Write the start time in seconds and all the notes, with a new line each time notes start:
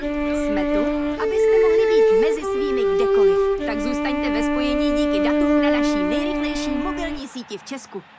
0.00 D4
1.17 A4
2.41 G4
3.58 D4